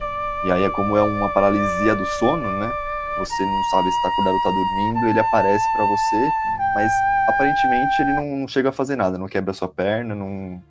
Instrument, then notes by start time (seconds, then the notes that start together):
flute
0.00 D5
3.29 A#5
4.94 A5
6.58 G5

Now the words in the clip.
E aí é como é uma paralisia do sono, né? Você não sabe se está acordado ou está dormindo, ele aparece para você, mas aparentemente ele não chega a fazer nada, não quebra sua perna, não...